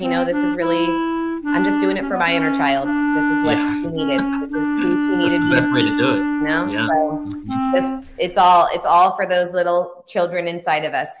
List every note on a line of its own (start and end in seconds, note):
0.00 0.28 C4
0.29 0.57 D4
0.58 1.41 E4
1.41 1.97 D4
1.98 2.10 C#4
2.10 2.24 B3
2.26 2.80 C#4
2.80 3.92 D4
3.92 4.48 C#4
4.48 7.43 D4
7.45 8.01 C4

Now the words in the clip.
You know, this is really I'm just doing it for my inner child. This is what yeah. she needed. This is who she needed. the best way to do it. You know, yeah. so mm-hmm. just it's all it's all for those little children inside of us.